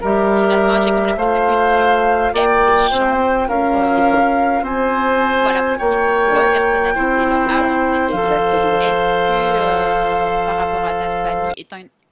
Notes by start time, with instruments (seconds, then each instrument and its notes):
0.00 bassoon G3, clarinet G4, oboe A#4, flute E5
1.16 bassoon A3, clarinet F4, oboe C5, flute F5
2.32 bassoon A#3, oboe D5, flute G5
2.90 bassoon C4, oboe C5
3.48 bassoon C#4, oboe A#4, flute F5
4.62 bassoon C4, oboe C5, flute G#5
5.78 bassoon A#3, oboe C#5, flute G5
6.94 bassoon C4, clarinet E4, oboe C5
8.11 bassoon F3, clarinet A4, flute F5